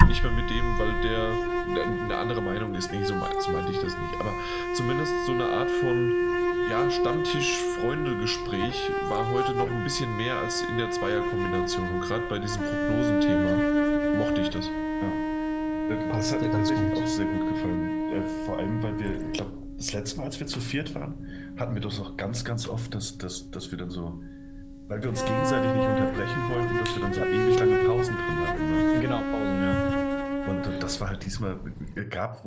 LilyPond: \new Staff \with { instrumentName = "cello" } { \time 4/4 \tempo 4 = 62 f'2. g'4 | f'1~ | f'4 g'4 f'2~ | f'4 d'2 dis'4~ |
dis'1 | cis'1~ | cis'2 c'4 f'4 | fis'4 f'8 dis'8 cis'2 | }